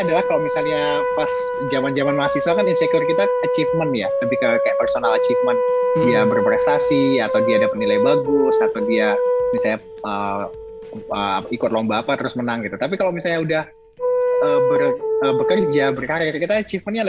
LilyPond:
\new Staff \with { instrumentName = "horn" } { \time 4/4 \tempo 4 = 120 b'1 | cis''4 b'2. | cis''2 b'2~ | b'2~ b'8 c''4 b'8~ |
b'8 a'4 b'2 a'8~ | a'1~ | a'1 | b'2 a'2 | }